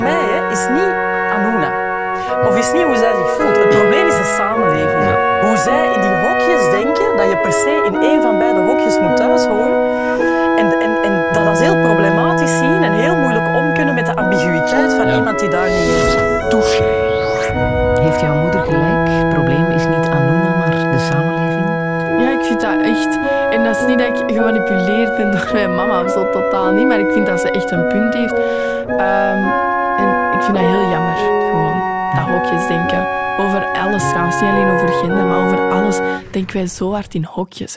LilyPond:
<<
  \new Staff \with { instrumentName = "trumpet" } { \time 4/4 \tempo 4 = 53 cis''2 dis''4 e''4 | cis''4 dis''4 e''4 fis''4~ | fis''4 gis''2.~ | gis''8 fis''4 e''4 fis''4.~ |
fis''8 gis''2.~ gis''8~ | gis''4. fis''4 dis''8 e''8 fis''8~ | fis''4. gis''4. ais''4~ | ais''8 gis''2~ gis''8 fis''4 | }
  \new Staff \with { instrumentName = "horn" } { \time 4/4 ais'2 b'2 | cis''4. b'8 ais'8 gis'8 fis'4 | b'1~ | b'4 a'8 gis'4 cis''4 b'8~ |
b'1~ | b'8 cis''2 b'4.~ | b'8 dis''8 cis''8 dis''8 cis''2~ | cis''2~ cis''8 b'8 ais'4 | }
  \new Staff \with { instrumentName = "trombone" } { \time 4/4 fis'2. gis'4 | fis'2 e'4 dis'4~ | dis'4 e'2.~ | e'8 dis'4 e'2 dis'8~ |
dis'8 e'2.~ e'8~ | e'4. fis'2~ fis'8~ | fis'2 f'4 fis'4~ | fis'2 f'4 cis'4 | }
  \new Staff \with { instrumentName = "tuba" } { \time 4/4 fis2 b8 ais8 gis4 | ais4 b4 cis'4 dis'4 | b4 e'4 e2~ | e8 b8 c'8 cis'8 b8 a4 b8~ |
b8 e2. e'8 | dis'8 cis'8 b8 ais4 b8 cis'8 dis'8 | cis'8 b8 ais8 b8 cis'8 b8 ais8 gis8 | fis8 b8 cis'4 cis4 fis4 | }
>>